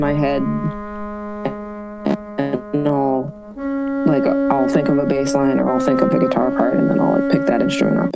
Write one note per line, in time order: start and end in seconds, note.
0.02 3.55 G#3
3.55 5.65 C#4
5.65 6.35 C4
6.37 8.11 C#4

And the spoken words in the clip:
my head, and I'll like I'll think of a bass line or I'll think of a guitar part and then I'll like pick that instrument up